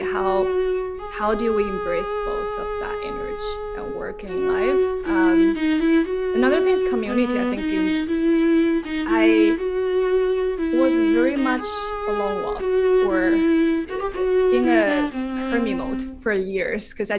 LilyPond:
\new Staff \with { instrumentName = "viola" } { \time 4/4 \tempo 4 = 119 fis'2 gis'2~ | gis'1~ | gis'8 fis'4. e'4 dis'8 e'8 | fis'2 b4 dis'4 |
e'4. dis'8 e'4 fis'4~ | fis'4 e'4. dis'8 gis'4~ | gis'4 fis'4 e'4. fis'16 g'16 | fis'4 e'8 d'8 c'2 | }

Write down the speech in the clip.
how how do we embrace both of that energy and working in life? Um, another thing is community. I think in, I was very much a lone wolf or uh, in a hermit mode for years because I